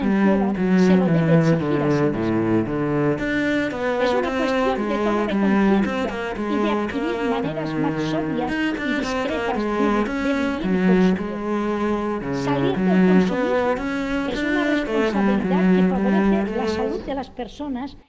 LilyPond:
\new Staff \with { instrumentName = "cello" } { \time 4/4 \tempo 4 = 113 g4 fis4 e4 d4 | a,4 d4 d'4 b4 | c'4 gis4 g4 c'8 ais8 | gis4 ais4 dis2 |
dis'8 d'8 c'8 ais8 gis4 cis'4 | fis4 gis2 cis4 | fis4 b4 cis'4 d'4 | a8 g8 fis4 g4 a4 | }